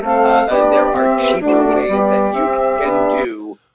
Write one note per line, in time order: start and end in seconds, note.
0.00 0.46 A3
0.00 0.49 C4
0.00 0.48 A4
0.00 0.49 F5
0.48 0.92 B3
0.48 0.95 D4
0.48 1.40 G4
0.48 0.95 D5
0.92 1.39 C4
0.92 1.17 C4
0.92 1.42 E5
1.17 1.40 B3
1.40 1.88 A3
1.40 1.86 D4
1.40 1.87 F#4
1.40 2.33 D5
1.87 2.33 G3
1.87 2.34 B3
1.87 3.25 G4
2.33 2.79 C4
2.33 2.80 C4
2.33 3.25 E5
2.80 3.25 B3
2.80 3.25 D4